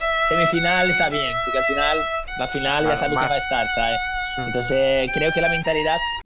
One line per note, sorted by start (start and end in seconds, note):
0.00 0.54 E5
0.54 1.10 F#5
1.10 2.24 E5
2.27 5.06 F#5
5.06 5.63 G5
5.63 6.20 A#5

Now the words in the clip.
semifinal está bien, porque al final, la final ya sabe que va a estar, ¿sabes? Mm. Entonces creo que la mentalidad